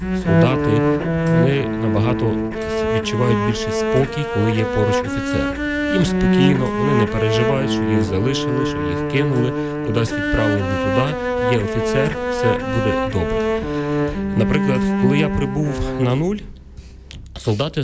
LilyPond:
\new Staff \with { instrumentName = "cello" } { \time 4/4 \tempo 4 = 119 fis8 e8 d4 e4 a,4~ | a,4 a4 gis4 a4 | ais4 b4 cis'4 d'4 | fis4 gis4 a4 a,4 |
d1 | d'4 c'4 b4 a4 | b4 c'4 a4 d4 | g2. c4 | }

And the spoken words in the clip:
солдати вони набагато відчувають більший спокій, коли є поруч офіцер. Їм спокійно, вони не переживають, що їх залишили, що їх кинули, кудись відправили не туди. Є офіцер, все буде добре. Наприклад, коли я прибув на нуль, солдати